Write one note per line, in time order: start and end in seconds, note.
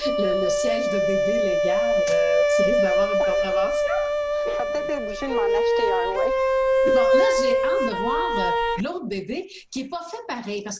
0.00 5.27 D5
5.27 6.15 A#4
6.15 7.90 C5
7.90 8.78 A#4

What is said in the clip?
le, siège de bébé légal, euh, tu risques d'avoir une contravention. Je vais peut-être être obligée de m'en acheter un, ouais. Bon, là, j'ai hâte de voir euh, l'autre bébé qui est pas fait pareil parce